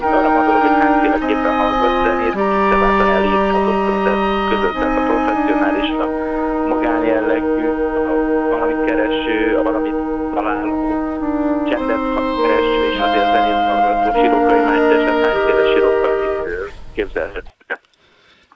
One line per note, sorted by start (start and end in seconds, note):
0.00 1.77 D#4
0.00 0.58 D#4
0.00 1.18 A#4
0.00 1.18 G5
0.58 1.17 D4
1.20 2.33 C4
1.20 2.36 D#5
1.20 2.38 G#5
1.77 2.34 F4
2.33 4.68 G3
2.33 4.69 G4
2.33 3.53 D5
2.33 4.74 A#5
3.53 5.88 D#5
4.71 5.32 C4
4.71 14.12 D#4
4.71 5.89 G#5
5.33 5.89 D4
5.88 7.06 D#4
5.88 11.75 A#4
5.88 12.95 G5
7.06 10.59 D#3
10.64 11.20 D#4
11.20 11.78 D4
11.75 12.36 C4
11.75 14.11 C5
12.36 12.93 A#3
12.93 14.10 G#3
12.93 14.71 F5
14.13 15.31 A#3
14.13 15.31 D4
14.13 16.48 A#4
14.71 16.47 D#5
15.31 16.50 D#3
15.31 16.49 G4